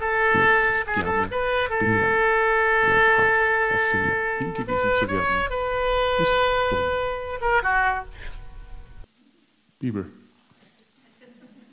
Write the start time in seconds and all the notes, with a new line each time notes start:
0.00 A4
0.86 G#4
1.04 A4
1.30 B4
1.69 A4
4.67 B4
5.07 C#5
5.49 B4
7.41 A#4
7.62 F#4